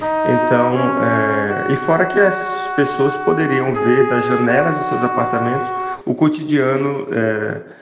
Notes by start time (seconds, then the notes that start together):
0.00 D#4
0.74 C#4
1.48 F#4
3.74 G#4
4.48 F#4